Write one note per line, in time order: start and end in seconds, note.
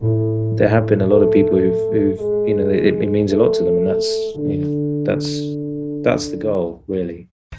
0.00 1.08 A2
1.08 2.17 A3
2.17 3.26 G#3
3.29 4.35 A3
4.35 6.53 D3